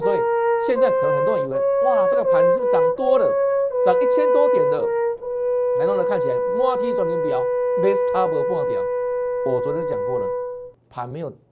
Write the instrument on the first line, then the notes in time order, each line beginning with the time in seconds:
horn
0.00 A#4
0.74 C5
1.51 C#5
2.24 C5
2.58 B4
2.96 C#5
3.70 B4
4.79 A#4
5.21 B4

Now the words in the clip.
所以现在可能很多人以为，哇，这个盘是不是涨多了，涨一千多点了？然后呢，看起来摸梯转金表没 stop 半条。我昨天讲过了，盘没有